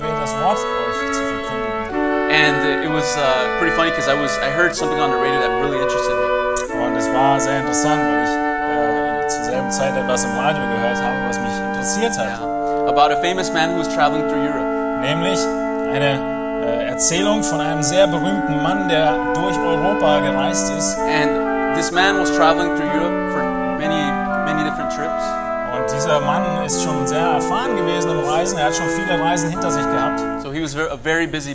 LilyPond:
<<
  \new Staff \with { instrumentName = "flute" } { \time 4/4 \tempo 4 = 63 e''2 fis''2 | e''4 fis''4 d''4 e''4 | fis''2 g''2~ | g''4 f''4 e''2~ |
e''2 fis''2~ | fis''4 e''2 d''4~ | d''2 e''4 c''4 | a'4 b'2 a'4 | }
  \new Staff \with { instrumentName = "oboe" } { \time 4/4 cis''2 a'4 d''4~ | d''4 cis''4 b'4 a'4~ | a'2 ais'2~ | ais'4 a'2.~ |
a'1 | b'2 a'8 g'8 fis'4 | a'4 g'8 f'8 e'2 | a'2 gis'4 e'4 | }
  \new Staff \with { instrumentName = "clarinet" } { \time 4/4 a'2 fis'4 b'4~ | b'4 fis'2 e'4 | d'1~ | d'2 cis'2~ |
cis'2 d'2~ | d'2 cis'4 d'4~ | d'8 c'8 b2 a8 b8 | c'4 f'4 e'8 d'8 cis'4 | }
  \new Staff \with { instrumentName = "bassoon" } { \time 4/4 a8 b8 cis'8 a8 d'8 cis'8 b8 a8 | gis4 ais4 b4 cis'4 | d'4 d4 g2~ | g4 d4 a2~ |
a2 d'4 cis'4 | b8 a8 g4 a4 d4 | fis4 g4 gis4 a8 g8 | f8 e8 d4 e4 a,4 | }
>>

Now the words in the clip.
wird, das Wort euch zu verkündigen. And it was uh, pretty funny because I was I heard something on the radio that really interested me. Und es war sehr interessant, weil ich äh, in, zur selben Zeit etwas im Radio gehört habe, was mich interessiert hat. Yeah, about a famous man who was traveling through Europe. Nämlich eine äh, Erzählung von einem sehr berühmten Mann, der durch Europa gereist ist. And this man was traveling through Europe for many many different trips. Und dieser Mann ist schon sehr erfahren gewesen im Reisen. Er hat schon viele Reisen hinter sich gehabt. So he was a very busy